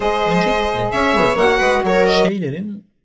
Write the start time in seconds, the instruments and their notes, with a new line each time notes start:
0.00 bassoon G#3, saxophone G#4, viola C5, violin D#5
0.91 bassoon C#4, viola C#5, violin E5
1.15 bassoon B3
1.35 bassoon A#3, saxophone F#4, violin F#5
1.58 bassoon G#3, viola B4
1.83 bassoon F#3, viola A#4, violin C#5
2.06 violin D#5